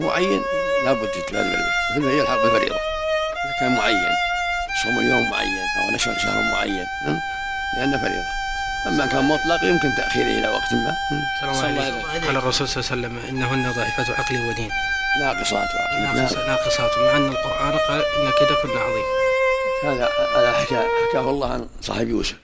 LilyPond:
\new Staff \with { instrumentName = "violin" } { \time 4/4 \tempo 4 = 90 cis''2 f''4 cis''4 | dis''4 f''2 g''4 | gis''4 f''4 g''2~ | g''1~ |
g''1 | gis''2 g''4 f''4~ | f''8 dis''8 d''4 dis''4 d''4 | c''2 d''4 ais'4 | }